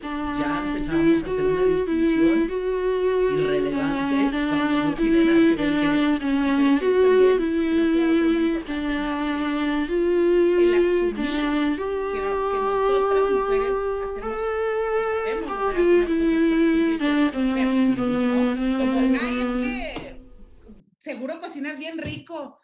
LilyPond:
\new Staff \with { instrumentName = "viola" } { \time 4/4 \tempo 4 = 97 d'4. e'8 fis'4 e'4 | fis'2 cis'4 d'4 | e'4 d'4 cis'4 fis'4 | e'2 d'2 |
f'2 d'4 g'4~ | g'2. a'4~ | a'4 g'8 f'8 e'4. d'8 | c'4 b4 c'4 b4 | }